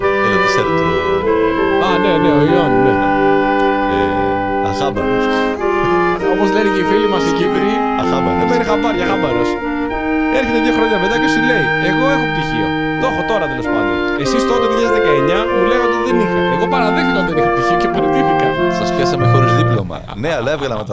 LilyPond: <<
  \new Staff \with { instrumentName = "oboe" } { \time 4/4 \tempo 4 = 97 d''4 e''4 c''2 | b'1 | c''4 d''4 dis''2~ | dis''4 f''2. |
g''1~ | g''2 f''4 dis''4 | f''8 dis''8 d''4 c''4 f''4 | d''4 c''2 d''4 | }
  \new Staff \with { instrumentName = "flute" } { \time 4/4 b'2~ b'8 a'16 g'16 a'4 | g'1 | dis'4 gis'4 ais'2 | gis'4 a'4 ais'2~ |
ais'1~ | ais'2. c''4~ | c''4. ais'8 a'2 | f'4 g'4 f'2 | }
  \new Staff \with { instrumentName = "clarinet" } { \time 4/4 g'2 e'4 d'4~ | d'1 | c'4 f'4 dis'4. cis'8 | c'2 d'8 dis'8 f'8 d'8 |
dis'1~ | dis'2 f'4 g'4 | f'2. c'4 | ais2 a4 f4 | }
  \new Staff \with { instrumentName = "tuba" } { \time 4/4 g8 fis8 e8 g8 a8 g8 fis8 d8 | g1 | gis4 g8 f8 g4 gis4~ | gis4 f4 ais8 c'8 d'8 ais8 |
dis'2 dis2~ | dis4 dis'4 d'4 c'8 ais8 | a4 ais4 f2 | ais4 dis4 f4 ais,4 | }
>>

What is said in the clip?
Έλα, τι σέρ, το. Α, ναι, ναι, ο Ιωάννη, ναι. Ε, Αχάμπαρος. Όπως λένε και οι φίλοι μας οι Κύπροι. Αχάμπαρος. Δεν παίρνει χαμπάρια, χάμπαρος. Έρχεται δύο χρόνια μετά και σου λέει: Εγώ έχω πτυχίο. Το έχω τώρα τέλος πάντων. Εσείς τότε το 2019 μου λέγατε ότι δεν είχα. Εγώ παραδέχτηκα ότι δεν είχα πτυχίο και παρατήθηκα. Σας πιάσαμε χωρίς δίπλωμα. ναι, αλλά έβγαλα μετά